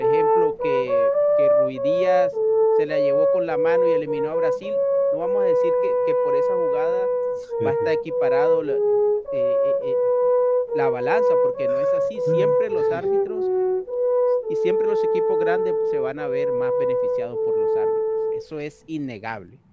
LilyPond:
\new Staff \with { instrumentName = "horn" } { \time 4/4 \tempo 4 = 104 a'4 b'8 cis''8 d''4 cis''4 | a'4 cis''4 b'4 ais'8 b'8 | cis''4 b'2.~ | b'4 ais'4 b'4 gis'4 |
cis''4 b'4. ais'8 b'4 | cis''4 b'4 a'8 g'8 fis'4 | b'4 a'2. | b'2 a'2 | }